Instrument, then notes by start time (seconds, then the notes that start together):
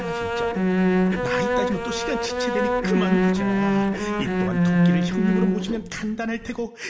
cello
0.00 A#3
0.55 F#3
1.15 B3
1.71 A#3
2.28 B3
2.83 F#3
3.36 G3
3.97 G#3
4.26 F#3
4.51 F3
5.10 F#3